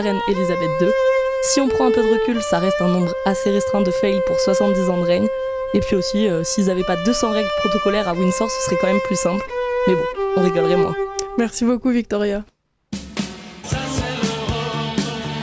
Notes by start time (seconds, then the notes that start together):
0.00 A#4
0.33 C5
1.65 A4
2.34 D5
2.99 C5
6.79 D5
8.14 C5
9.49 B4
10.14 G4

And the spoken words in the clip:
reine Elisabeth II. Si on prend un peu de recul, ça reste un nombre assez restreint de fails pour 70 ans de règne. Et puis aussi, euh, s'ils n'avaient pas 200 règles protocolaires à Windsor, ce serait quand même plus simple. Mais bon, on rigolerait moins. Merci beaucoup, Victoria.